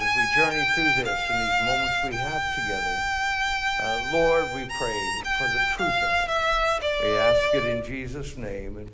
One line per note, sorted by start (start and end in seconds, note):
0.00 0.50 G#5
0.50 1.03 G5
1.05 2.10 F5
2.11 4.69 G5
4.69 5.22 A#5
5.24 5.77 G5
5.78 6.28 F5
6.28 6.80 E5
6.81 7.86 D5